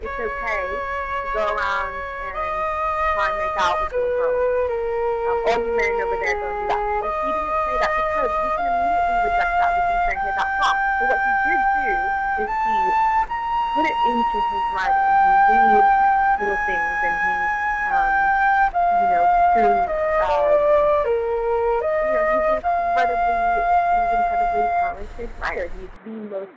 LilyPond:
\new Staff \with { instrumentName = "flute" } { \time 4/4 \tempo 4 = 77 cis''2. dis''4~ | dis''4 b'4 ais'2 | gis'4 dis''2 f''4~ | f''4 g''2. |
a''4 ais''2 g''4~ | g''4 gis''2 g''4 | f''4. dis''8 d''4 ais'4 | dis''4 f''2. | }